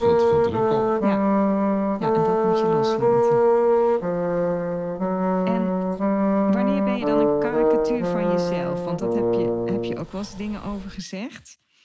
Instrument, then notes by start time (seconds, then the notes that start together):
bassoon
0.00 A#3
0.52 A3
1.00 G3
2.00 A3
3.00 A#3
4.00 F3
4.98 F#3
5.98 G3
7.00 D3
7.50 D#3
7.99 F3
8.99 A#2